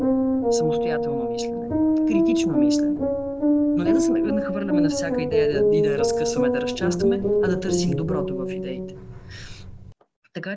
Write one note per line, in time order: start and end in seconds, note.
0.00 0.42 C4
0.42 1.69 A#3
1.70 2.11 D#4
2.11 2.53 E4
2.53 2.95 D4
2.99 3.40 C#4
3.40 3.82 D4
3.84 4.27 E4
4.27 4.68 C#4
4.68 4.90 D4
4.90 5.09 C#4
5.09 5.30 B3
5.31 5.52 A3
5.53 5.96 G#3
5.97 6.35 A#3
6.35 6.78 B3
6.81 6.99 F3
6.99 7.20 G3
7.23 7.44 G#3
7.45 7.66 F#3
7.67 7.86 F3
7.86 8.07 C#3
8.07 8.92 F#3